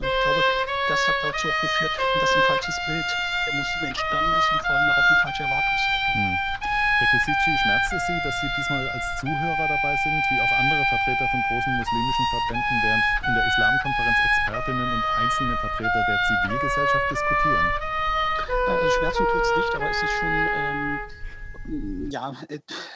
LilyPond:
\new Staff \with { instrumentName = "oboe" } { \time 4/4 \tempo 4 = 91 c''4 cis''4 dis''4 c''4 | f''2 dis''4 f''4 | g''2 gis''4 g''4 | f''2 g''2~ |
g''2 ais''4 gis''4 | fis''4 gis''4 dis''2 | f''4 cis''4 d''4 dis''4 | b'4 ais'4 gis'2 | }